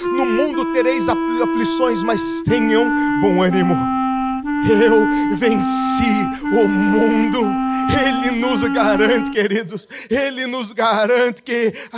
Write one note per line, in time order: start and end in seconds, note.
0.00 0.49 F4
0.50 2.45 E4
2.45 3.44 D4
3.47 4.43 C4
4.43 5.39 D4
5.39 6.38 C4
6.41 7.38 D4
7.38 8.37 C4
8.37 9.35 C#4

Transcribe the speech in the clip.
No mundo tereis aflições, mas tenham bom ânimo. Eu venci o mundo. Ele nos garante, queridos, Ele nos garante que,